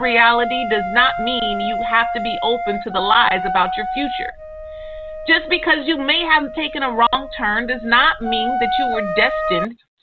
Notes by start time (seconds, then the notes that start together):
0.00 F5
2.87 F#5
4.30 D#5
8.22 F#5
8.94 D#5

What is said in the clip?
reality does not mean you have to be open to the lies about your future. Just because you may have taken a wrong turn does not mean that you were destined